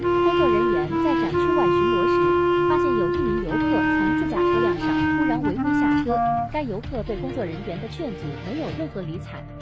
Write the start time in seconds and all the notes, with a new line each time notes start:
0.00 F4
0.87 E4
1.30 F4
3.46 D#4
4.32 F4
4.76 D#4
5.39 D4
5.55 C4
5.62 D4
6.04 A#3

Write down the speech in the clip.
工作人员在展区外巡逻时，发现有一名游客从自驾车辆上突然违规下车。该游客对工作人员的劝阻没有任何理睬，